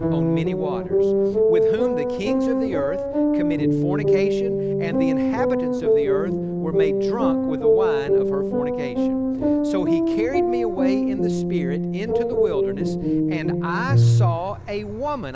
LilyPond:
\new Staff \with { instrumentName = "tuba" } { \time 4/4 \tempo 4 = 134 e4 fis4 g4 a4 | b4 c'4 cis'4 d'4 | d4 g2 c'4 | b4 a8 g8 f4 g4 |
c'4 a4 g4 b4 | c'4 d'4 e'4 f'4 | c'4 f2 ais8 a8 | g8 f8 dis4 f4 ais,4 | }